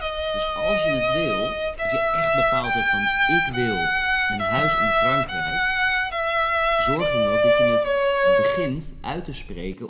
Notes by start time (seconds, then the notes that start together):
0.00 D#5
1.78 E5
2.63 G5
3.53 F#5
4.38 E5
5.28 F#5
6.11 E5
6.99 D5
7.85 C#5